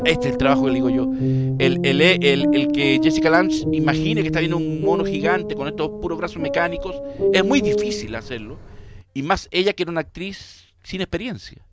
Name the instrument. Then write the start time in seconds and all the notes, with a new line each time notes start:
tuba
0.00 B3
0.39 C4
1.19 C3
1.60 F3
2.39 D4
2.79 D#4
3.62 D#3
4.81 G3
5.21 G#3
6.39 C#4
7.19 G3
7.59 G#3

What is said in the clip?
Este es el trabajo que le digo yo. El, el, el, el que Jessica Lange imagine que está viendo un mono gigante con estos puros brazos mecánicos, es muy difícil hacerlo. Y más ella que era una actriz sin experiencia.